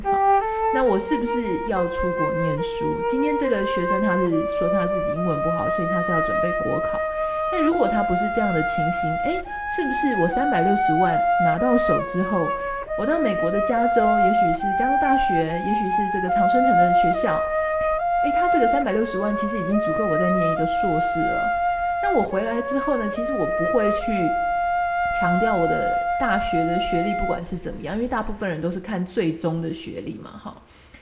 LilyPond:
\new Staff \with { instrumentName = "flute" } { \time 4/4 \tempo 4 = 70 g'8 a'8 ais'4 c''4 ais'4 | c''4 d''4 dis''2~ | dis''4 f''2 gis''4 | fis''4 f''8 dis''8 cis''4 dis''4 |
f''4 g''4 gis''4 f''4 | dis''4 f''4 cis''4 dis''4 | f''2 cis''4 dis''4 | f''1 | }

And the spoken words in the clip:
好，那我是不是要出国念书？今天这个学生他是说他自己英文不好，所以他是要准备国考。但如果他不是这样的情形，诶，是不是我三百六十万拿到手之后，我到美国的加州，也许是加州大学，也许是这个常春藤的学校？诶，他这个三百六十万其实已经足够我再念一个硕士了。那我回来之后呢？其实我不会去强调我的大学的学历，不管是怎么样，因为大部分人都是看最终的学历嘛，哈。